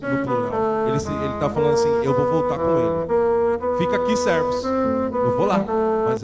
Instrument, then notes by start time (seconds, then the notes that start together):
bassoon
0.01 C#4
0.26 B3
0.50 A3
1.04 G#3
1.54 A#3
2.05 B3
2.55 E3
3.07 A#3
3.59 B3
4.62 C4
5.11 B3
5.51 G3
5.66 A3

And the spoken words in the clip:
no plural. Ele está falando assim: Eu vou voltar com ele. Fica aqui, servos. Eu vou lá, mas